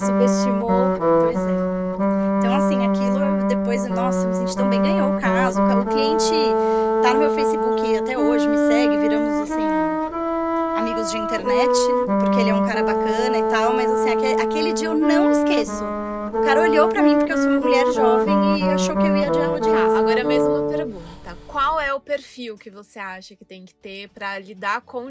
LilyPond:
\new Staff \with { instrumentName = "bassoon" } { \time 4/4 \tempo 4 = 92 g4 fis8 e8 fis4 g4~ | g2 fis4 g4 | fis8 g8 a2.~ | a8 d'2 dis'4 e'8~ |
e'4. b4 g4 a8~ | a2. d'4 | gis4 a4 d'8 cis'8 b8 a8 | g8 fis8 g8 e8 a4 d4 | }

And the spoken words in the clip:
subestimou. Pois é. Então, assim, aquilo depois, nossa, me senti tão bem, ganhou o caso. O cliente tá no meu Facebook até hoje, me segue, viramos assim. Amigos de internet, porque ele é um cara bacana e tal, mas assim, aquele dia eu não esqueço o cara olhou para mim porque eu sou uma mulher jovem e achou que eu ia de audiência. Tá, agora mesmo uma pergunta. Qual é o perfil que você acha que tem que ter para lidar com o